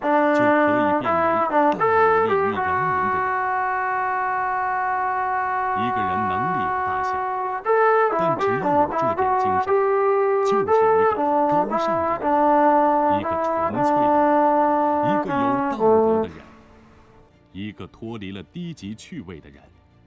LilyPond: \new Staff \with { instrumentName = "trombone" } { \time 4/4 \tempo 4 = 118 d'2 e'4 d'8 a'8~ | a'8 g'8 fis'2.~ | fis'1~ | fis'2. a'4 |
e'8 g'8 d'8 e'8 fis'4 g'4~ | g'4 a'4 d'4 e'4 | d'2 e'4 d'4~ | d'2 cis'4 a4 | }